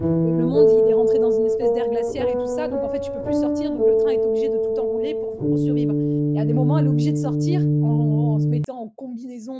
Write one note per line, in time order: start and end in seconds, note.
0.00 0.52 E3
0.52 1.60 A3
1.60 2.14 A#3
2.18 2.70 B3
2.70 3.24 C#4
3.25 3.77 D4
3.77 5.39 A3
5.40 8.64 D3